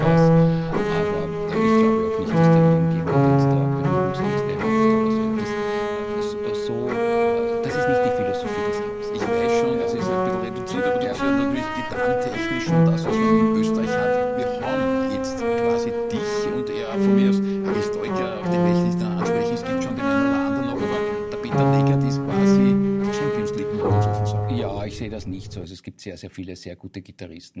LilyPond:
\new Staff \with { instrumentName = "double bass" } { \time 4/4 \tempo 4 = 78 e4 gis4 a4 e4 | cis4 fis8 gis8 a4 gis4~ | gis4 ais4 b4 gis4 | ais4 fis4 b8 cis'8 dis'8 b8 |
e'8 e8 a4 b4 c'4 | ais4 gis4 g4 gis8 fis8 | f4 ais8 c'8 cis'4 gis4 | cis4 g4 gis4 gis,4 | }